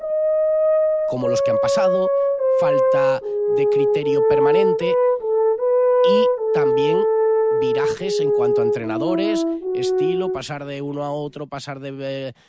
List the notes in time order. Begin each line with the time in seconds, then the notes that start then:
0.00 D#5
1.20 C#5
2.38 C5
3.21 G#4
4.01 A4
4.79 B4
5.20 A4
5.58 B4
6.37 A4
7.99 G#4
8.81 E4
9.61 F#4